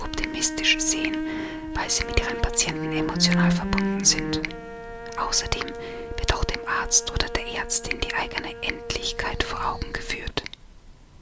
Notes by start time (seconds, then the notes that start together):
0.02 D#4
1.82 A#3
2.66 D#3
3.13 F3
3.60 G3
4.03 D#3
4.47 A#3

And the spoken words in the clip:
optimistisch sehen, weil sie mit ihren Patienten emotional verbunden sind. Außerdem wird auch dem Arzt oder der Ärztin die eigene Endlichkeit vor Augen geführt.